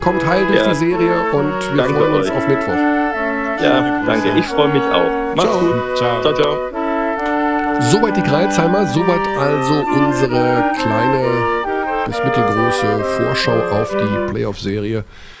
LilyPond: <<
  \new Staff \with { instrumentName = "flute" } { \time 4/4 \tempo 4 = 134 b'2 cis''2 | d''4 e''4 fis''4 e''4 | fis''4 gis''4 fis''2 | dis''2. e''4 |
fis''2 g''2 | ais''4 a''2 g''4 | a''4 ais''4 g''4 f''4 | g''8 f''8 dis''4 d''2 | }
  \new Staff \with { instrumentName = "oboe" } { \time 4/4 gis'2 a'4 ais'4 | b'4 a'2.~ | a'4 b'4 cis''2 | b'2. a'4~ |
a'2 b'2 | d''4 dis''4 d''8 c''8 ais'4 | c''4 d''4 ais'8 c''8 d''4~ | d''4 c''2 b'4 | }
  \new Staff \with { instrumentName = "clarinet" } { \time 4/4 e'2. fis'4~ | fis'4 e'4 d'4 a4 | d'2 cis'2 | fis'2. e'4 |
d'1 | g'2 f'4 dis'4~ | dis'4 f'4 g'8 a'8 ais'8 gis'8 | g'2 gis'4 g'8 f'8 | }
  \new Staff \with { instrumentName = "bassoon" } { \time 4/4 e2 a4 fis4 | b4 cis'4 d'4 cis'4 | d'4 gis4 ais2 | b2. cis'4 |
d'4 d4 g2~ | g4 c'4 d'4 dis'8 d'8 | c'4 ais4 dis'4 ais4 | b4 c'4 f4 g4 | }
>>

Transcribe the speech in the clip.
Kommt heil durch Ja. die Serie und wir Danke freuen uns euch. auf Mittwoch. ja, schöne Grüße. danke. Ich freue mich auch. Macht's Ciao. gut. Ciao. Ciao, ciao. Soweit die Kreilsheimer, soweit also unsere kleine bis mittelgroße Vorschau auf die Playoff-Serie.